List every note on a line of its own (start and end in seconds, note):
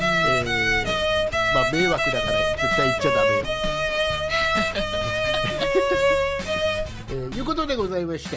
0.00 0.43 E5
0.45 0.85 F#5
0.85 1.27 D#5
1.32 1.73 E5
1.73 1.94 F#5
1.97 2.13 E5
2.13 2.56 D#5
2.56 2.99 E5
2.99 3.42 C#5
3.44 4.29 D#5
4.29 4.72 E5
4.76 5.58 D#5
5.58 6.44 C#5
6.45 6.88 D#5